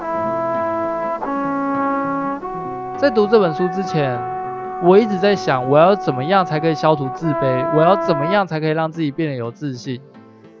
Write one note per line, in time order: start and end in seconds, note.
0.00 1.20 E4
1.24 2.41 C#4
2.41 7.21 F#4
7.22 8.38 E4